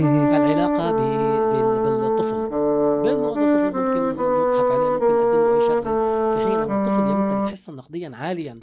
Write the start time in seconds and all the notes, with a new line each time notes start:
0.00 D4
0.82 A3
2.49 D3
3.33 D4
3.72 C4
4.17 B3
4.99 A#3
5.83 A3
6.67 G3